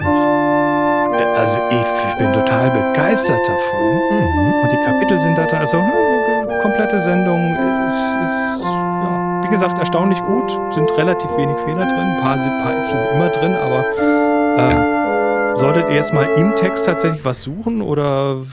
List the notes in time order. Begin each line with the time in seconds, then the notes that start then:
0.00 D4 F4 D5 A5
1.09 A#3 G5
2.17 C4 E4 C5
3.23 F4 A5
3.78 E4
4.31 D4 D5
4.84 C4
5.37 A#3
5.91 A3
6.46 A#3 G5
7.51 C4 E4 C5
8.58 F3 F4 A5
10.25 G3
10.74 A3
11.28 A#3
11.79 C4 G5
12.35 E4
12.63 A#4
12.85 C#4 A4
13.96 D4 F5
15.03 G#3 B4
15.58 E5
16.10 A3 C#4 A4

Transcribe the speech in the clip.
noch. Also ich bin total begeistert davon. Mhm. Und die Kapitel sind da drin, also eine komplette Sendung ist, ist, ja, wie gesagt, erstaunlich gut. Sind relativ wenig Fehler drin. Ein paar, paar sind immer drin, aber ähm, ja. solltet ihr jetzt mal im Text tatsächlich was suchen oder